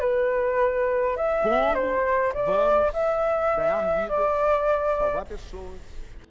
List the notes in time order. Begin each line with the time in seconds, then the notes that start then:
0.00 B4
1.16 E5
1.74 C5
2.33 D5
2.93 E5
4.08 D5